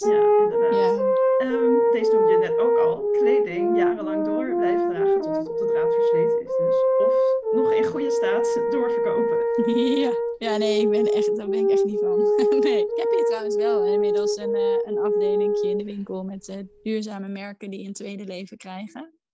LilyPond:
\new Staff \with { instrumentName = "horn" } { \time 4/4 \tempo 4 = 121 gis'4 ais'4 c''4 ais'4 | a'4 ais'4 gis'4 f'4 | dis'4 f'4 g'8 dis'8 ais'4~ | ais'4 c''2 a'4 |
ais'1~ | ais'4 gis'2 g'4 | gis'2 ais'4 gis'4~ | gis'4 ais'4 gis'2 | }